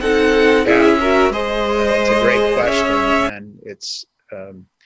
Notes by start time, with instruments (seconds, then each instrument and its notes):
0.00 cello C4, viola D#4, violin A4 F#5
0.65 cello C#4, viola E4, violin G#4 E5
1.00 viola F#4, violin A#4
1.29 cello G#3, viola G#4, violin C5 D#5
2.65 cello C#4, violin C#5 E5